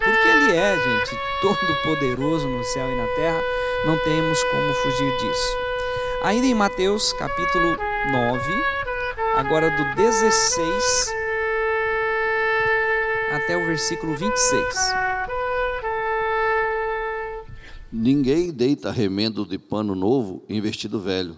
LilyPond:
\new Staff \with { instrumentName = "oboe" } { \time 4/4 \tempo 4 = 110 a'4 b'4 cis''2 | b'1~ | b'1~ | b'4~ b'16 cis''4 gis'4 cis''8.~ |
cis''16 b'8 a'8 gis'4 a'4 b'8.~ | b'16 a'2.~ a'8.~ | a'2 b'4 fis'4 | b'4 a'2. | }